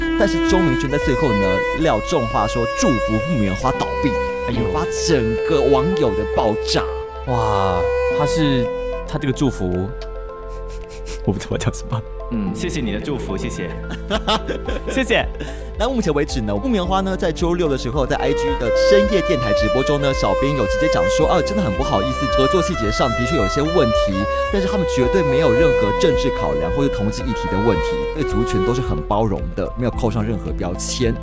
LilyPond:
\new Staff \with { instrumentName = "violin" } { \time 4/4 \tempo 4 = 66 e'4 b'4 cis''2 | b'4 a'2. | b'2 a'2~ | a'1~ |
a'1 | ais'8 c''8 d''4 c''2 | d''4 e''4 d''8 cis''8 b'4~ | b'2 ais'4 fis'4 | }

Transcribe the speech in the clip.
但是钟明轩在最后呢，撂重话说祝福木棉花倒闭，哎呦引发整个网友的爆炸。哇，他是他这个祝福，我不知道叫什么。嗯，谢谢你的祝福，谢谢，谢谢。那目前为止呢，木棉花呢在周六的时候，在 IG 的深夜电台直播中呢，小编有直接讲说，啊，真的很不好意思，合作细节上的确有一些问题，但是他们绝对没有任何政治考量或者同志议题的问题，对族群都是很包容的，没有扣上任何标签。